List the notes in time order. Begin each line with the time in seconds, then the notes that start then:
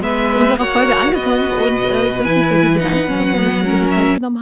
0.00 G#3 B3 B4 E5
0.57 A#3 F#4 C#5 F#5
1.13 B3 B4 D#5
1.70 B2
2.23 E3 E4 G#5
2.77 D#4 F#5
3.07 F#3 C#4
3.36 B3
3.64 C#4 A#4
3.90 E5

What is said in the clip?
unserer Folge angekommen ja. und äh, ich möchte mich bei dir bedanken, Christian, dass du dir die Zeit genommen